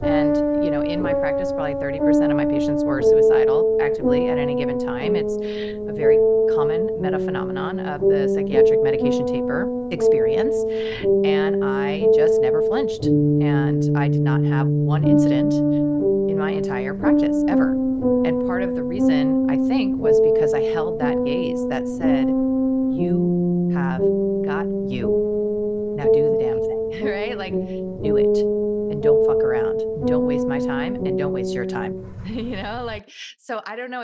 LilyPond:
\new Staff \with { instrumentName = "tuba" } { \time 4/4 \tempo 4 = 60 d'4 cis'4 d'4 a4 | b4 gis4 a4 fis4 | g8 a8 b4 a4 g4 | a4 d2 d'4 |
g4 d'8 c'8 b4 c'4 | a4 b4 c'4 f4 | g4 gis4 a4 gis8 fis8 | gis4 a4 b4 fis4 | }